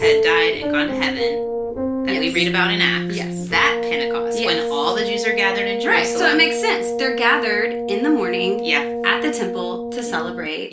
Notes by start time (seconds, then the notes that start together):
0.00 A3
0.61 D4
0.87 C4
1.17 A#3
1.76 C4
2.33 F3
3.51 A#3